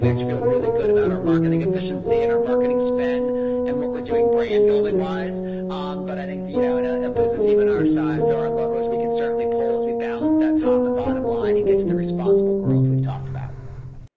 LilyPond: \new Staff \with { instrumentName = "tuba" } { \time 4/4 \tempo 4 = 147 b,4 b8 ais8 gis8 fis8 e4 | fis4 ais4 b2~ | b2 ais4 gis4 | fis1 |
b4. ais8 gis4 dis4 | ais1~ | ais4 dis'4 b4 c'8 ais8 | gis8 g8 f4 g4 c4 | }